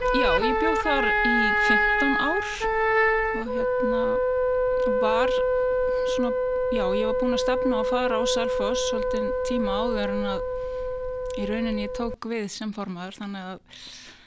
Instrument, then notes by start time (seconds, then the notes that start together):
oboe
0.00 B4
0.41 A4
0.83 G#4
2.60 A4
3.45 B4